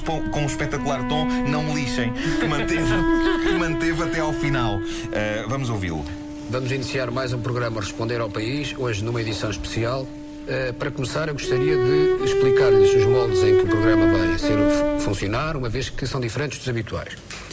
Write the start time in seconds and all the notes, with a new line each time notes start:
0.00 D#4
0.74 B3
2.21 E4
5.16 D4
11.44 F#4
12.19 G4
13.28 F#4
13.66 E4
14.40 D4